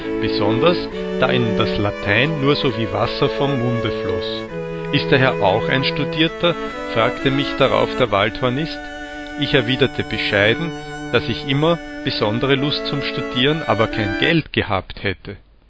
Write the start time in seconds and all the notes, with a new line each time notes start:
0.00 A2 C#4 E4 A4
0.91 F#3 F#4 A4 D5
1.79 G#3 E4 B4
2.69 A3 C#5
3.14 A4
3.36 G#4
3.59 A2 A4
4.48 E3 G#4 B4
6.25 A3 A4 E5
6.50 C#4
6.71 B3 D4
7.18 C#4 E4
7.60 A3 C#4
8.06 D4 F#5
9.86 D3
11.68 D4
12.54 A3 C#4 E5
13.43 D4 F#5
13.90 E4 G5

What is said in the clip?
besonders da ihnen das Latein nur so wie Wasser vom Munde floß. Ist der Herr auch ein Studierter? fragte mich darauf der Waldhornist. Ich erwiderte bescheiden, dass ich immer besondere Lust zum Studieren, aber kein Geld gehabt hätte.